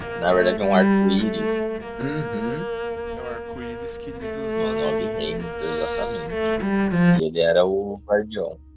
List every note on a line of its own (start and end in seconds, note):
0.00 0.28 A#3
0.31 0.60 A3
0.60 1.20 G3
1.21 1.80 A3
1.80 4.20 A#3
4.20 5.40 A3
5.40 6.30 A#3
6.30 6.60 A3
6.61 6.91 G3
6.91 7.19 F3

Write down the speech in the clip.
É. Que na verdade é um arco-íris. Uhum. É o arco-íris que liga os Os nove, nove reinos, exatamente. E ele era o guardião.